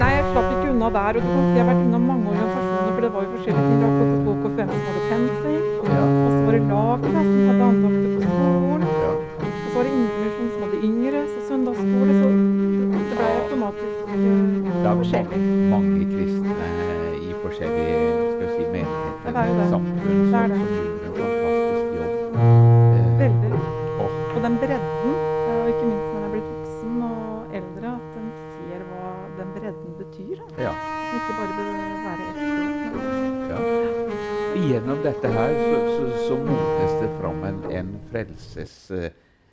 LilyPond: \new Staff \with { instrumentName = "double bass" } { \time 4/4 \tempo 4 = 51 fis4 f4 fis4 cis4 | gis4 cis4 g4 f8 dis8 | gis2 g4 gis4 | g8 f8 g4 gis4 ais4 |
dis8 f8 g8 gis8 ais4 ais,4 | dis1~ | dis2 dis'4. d'8 | c'8 ais8 gis4 ais4 dis4 | }